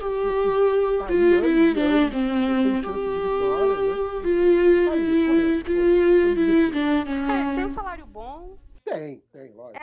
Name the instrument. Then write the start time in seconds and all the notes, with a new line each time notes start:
viola
0.00 G4
1.08 F4
1.42 E4
1.75 D4
2.12 C4
2.83 G4
4.24 F4
4.91 E4
5.66 F4
6.36 E4
6.72 D4
7.05 C#4